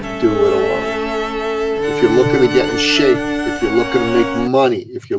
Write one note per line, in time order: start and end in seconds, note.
0.00 1.77 A3
0.00 1.81 C#4
0.00 3.59 A4
0.00 1.81 E5
1.77 2.66 D3
1.77 3.59 D4
1.77 2.93 F#5
2.72 3.60 D4
2.94 3.15 E5
3.15 4.48 F#5
3.59 4.48 A#3
3.59 4.48 C#4
3.59 4.48 C#5